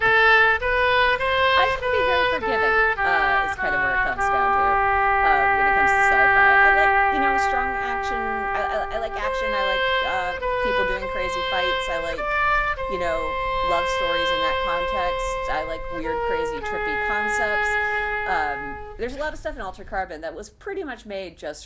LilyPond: \new Staff \with { instrumentName = "oboe" } { \time 4/4 \tempo 4 = 101 a'4 b'4 c''4 b'4 | a'4 g'4 fis'4 g'4~ | g'1~ | g'2.~ g'8 c''8~ |
c''4. b'4 c''4.~ | c''8 d''4 c''2~ c''8~ | c''2. ais'4 | gis'1 | }